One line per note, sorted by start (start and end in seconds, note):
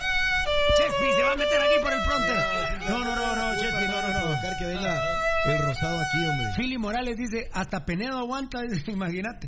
0.00 0.46 F#5
0.46 0.90 D5
0.90 1.36 C#5
1.38 1.84 D5
1.84 2.76 E5
2.81 4.83 F#5
4.83 5.75 E5
5.75 6.67 F#5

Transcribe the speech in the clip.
Chespi, se va a meter aquí por el pronte. No, no, no, no, Chespi, no, no, no. que venga el rosado aquí, hombre. Philly Morales dice, hasta Penedo aguanta, imagínate.